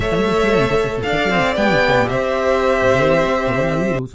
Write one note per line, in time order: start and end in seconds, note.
0.00 1.03 A3
0.00 1.56 A4
0.00 1.04 C#5
0.00 1.00 E5
1.02 1.30 D4
1.02 2.09 D5
1.02 1.54 F5
1.30 1.56 C4
1.56 2.07 B3
1.56 3.99 G4
1.56 2.08 G5
2.08 3.99 C4
2.08 3.99 C5
2.08 3.99 E5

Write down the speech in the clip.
están diciendo que si usted tiene síntomas de coronavirus